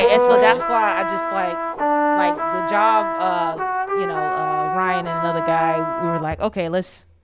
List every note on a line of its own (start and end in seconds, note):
0.00 0.58 B3
0.58 1.77 E4
1.79 2.37 D4
2.37 3.56 E4
3.58 3.87 F#4
3.87 4.15 G4
4.15 5.04 F#4
5.04 6.23 E4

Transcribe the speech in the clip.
that's And so that's why I just like, like the job. Uh, you know, uh, Ryan and another guy. We were like, okay, let's